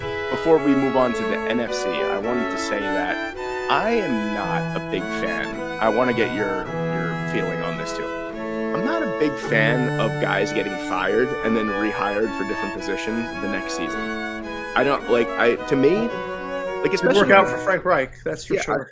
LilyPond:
<<
  \new Staff \with { instrumentName = "violin" } { \time 4/4 \tempo 4 = 108 e''2. d''4 | e''4 fis''8 g''8 a''4 gis''4~ | gis''4 fis''8 gis''16 a''16 fis''2 | e''2. cis''4~ |
cis''4 fis''2.~ | fis''4 gis''4 a''4 gis''4~ | gis''4 fis''4 gis''4 fis''8 e''8 | dis''4 cis''2 b'4 | }
  \new Staff \with { instrumentName = "oboe" } { \time 4/4 b'4 cis''2 b'4 | a'2 b'2~ | b'4 cis''4 b'4. a'8 | gis'2 b'4 a'4~ |
a'1 | d''2 cis''4 b'4 | cis''2 b'4 cis''4 | b'2 ais'4 fis'4 | }
  \new Staff \with { instrumentName = "horn" } { \time 4/4 gis'2 a'4 fis'8 g'8 | fis'8 e'8 d'8 e'8 fis'4 e'4~ | e'2~ e'8 cis'8 dis'4 | b2 e'2~ |
e'4 d'2. | a'4 b'4 e'2~ | e'2~ e'8 dis'8 cis'4 | dis'8 e'8 fis'8 cis'8 fis'8 e'8 dis'4 | }
  \new Staff \with { instrumentName = "double bass" } { \time 4/4 e'8 dis'8 cis'4 a4 b4 | cis'4 d'4 dis'4 e'4 | e4 a4 b4 b,4 | e2 gis4 a4~ |
a4 d2 d'4~ | d'8 cis'8 b4 cis'8 dis'8 e'8 dis'8 | cis'8 b8 a4 gis4 ais4 | b4 fis2 b,4 | }
>>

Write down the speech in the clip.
before we move on to the NFC, I wanted to say that I am not a big fan. I want to get your your mm. feeling on this too. I'm not a big fan of guys getting fired and then rehired for different positions the next season. I don't like I to me like especially work out for Frank Reich, that's for yeah, sure.